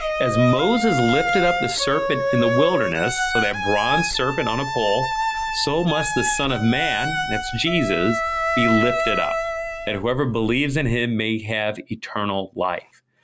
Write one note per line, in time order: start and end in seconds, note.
0.00 0.59 D#5
0.59 1.76 F5
1.78 2.95 C#5
2.95 3.53 F#5
3.53 4.12 G#5
4.13 5.87 A5
5.87 6.45 G#5
6.49 7.65 F#5
7.65 10.01 E5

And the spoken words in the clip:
"As Moses Moses lifted up the serpent in the wilderness, so that bronze serpent on a pole, so must the Son of Man, that's Jesus, be lifted up, that whoever believes in him may have eternal life.